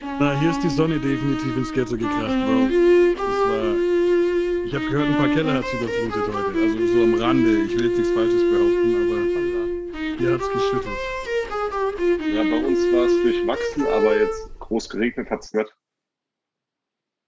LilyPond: \new Staff \with { instrumentName = "viola" } { \time 4/4 \tempo 4 = 133 cis'2 dis'2~ | dis'8 d'8 c'4 f'4 g'4 | f'2~ f'8 dis'8 d'4 | c'8 c''8 ais'8 gis'8 g'8 e'8 f'4 |
e'4 f'2.~ | f'2 dis'8 f'8 g'4 | c''4 ais'8 gis'8 g'8 f'8 dis'4 | f'2 ais'8 a'4. | }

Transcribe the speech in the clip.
Na, hier ist die Sonne definitiv ins Ghetto gekracht, Bro. Es war. Ich habe gehört, ein paar Keller hat es überflutet heute. Also so am Rande. Ich will jetzt nichts Falsches behaupten, aber Hoppala. hier hat es geschüttet. Na, bei uns war es durchwachsen, aber jetzt groß geregnet hat es nicht.